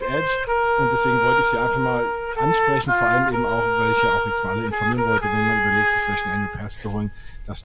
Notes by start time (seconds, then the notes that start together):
0.00 C5
0.47 A#4
2.35 A4
2.86 F4
3.32 A#4
4.71 G#4
4.97 A#4
5.20 G#4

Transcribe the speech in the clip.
Edge. Und deswegen wollte ich sie einfach mal ansprechen, vor allem eben auch, weil ich ja auch jetzt mal alle informieren wollte, wenn man überlegt, sich vielleicht einen Annual Pass zu holen, dass